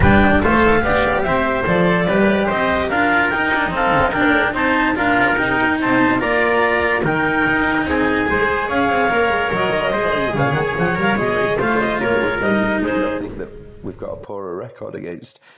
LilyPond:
<<
  \new Staff \with { instrumentName = "clarinet" } { \time 4/4 \tempo 4 = 145 g''4 f''2 e''4 | d''2 dis''4 f''4 | g''4 f''4 g''4 a''4 | f''4 g''4 a''4 ais''4~ |
ais''4 g''2 gis''4~ | gis''4 f''2 dis''4~ | dis''4 f''8 fis''16 gis''16 fis''8 f''8 dis''4 | f''8 dis''8 cis''4 dis''4 c''4 | }
  \new Staff \with { instrumentName = "trumpet" } { \time 4/4 b'4 c''4 d''4 c''4~ | c''4 b'4 c''4 ais'4~ | ais'4 a'4 ais'4 c''4 | ais'2 c''4 d''4~ |
d''4 ais'2 gis'4 | c''4 cis''2. | c''4 cis''2. | c''4 ais'2 gis'4 | }
  \new Staff \with { instrumentName = "cello" } { \time 4/4 d'4 a'4 g'2 | a'4 g'2 f'4 | dis'8 d'8 c'4 d'4 dis'4 | f'4 dis'2 f'4~ |
f'4 dis'2. | gis'2 ais'2 | gis'2~ gis'8 ais'8 gis'4 | f'2 dis'2 | }
  \new Staff \with { instrumentName = "double bass" } { \time 4/4 g4 a4 b4 c'4 | f4 g4 c'4 d'4 | dis'2 d'4 c'4 | d'4 dis'4 c'4 ais4~ |
ais4 dis4 dis'4 c'4 | gis4 cis'8 c'8 ais8 gis8 fis4 | gis4 cis8 dis8 f8 g8 gis4 | a4 ais8 gis8 g4 gis4 | }
>>